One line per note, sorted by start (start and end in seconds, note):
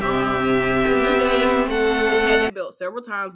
0.00 0.84 C3
0.00 2.50 C4
0.00 1.67 G4
0.00 1.67 E5
0.87 1.67 B3
1.67 2.50 A3
1.67 2.50 A4
1.67 2.50 F#5